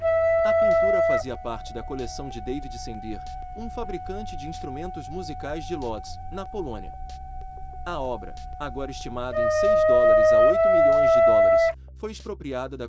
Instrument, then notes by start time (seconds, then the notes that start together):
flute
0.00 E5
1.19 F#5
9.31 D#5
10.51 E5